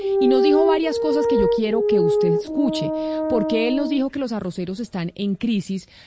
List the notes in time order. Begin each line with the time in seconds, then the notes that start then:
0.00 G4
0.82 A#4
1.63 G#4
2.44 D#4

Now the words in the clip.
y nos dijo varias cosas que yo quiero que usted escuche, porque él nos dijo que los arroceros están en crisis,